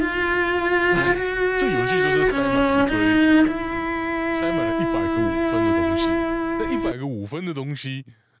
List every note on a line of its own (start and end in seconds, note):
0.00 1.14 F4
1.14 2.30 F#4
2.30 2.88 C#4
2.88 3.46 D#4
3.47 6.92 E4